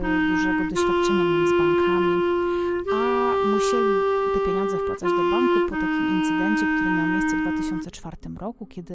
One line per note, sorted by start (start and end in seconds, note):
0.01 0.72 D#4
0.72 2.84 F4
2.84 4.99 G4
5.02 5.69 F4
5.69 7.84 D#4